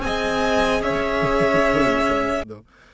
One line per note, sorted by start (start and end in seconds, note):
0.00 0.81 C4
0.00 2.44 G#4
0.00 0.83 D#5
0.00 0.81 G#5
0.81 2.43 C#4
0.81 2.44 C#5
0.81 2.44 E5